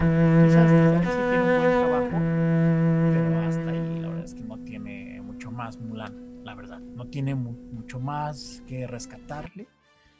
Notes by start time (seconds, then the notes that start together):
0.00 E3
1.04 B3
2.10 E3
4.20 B3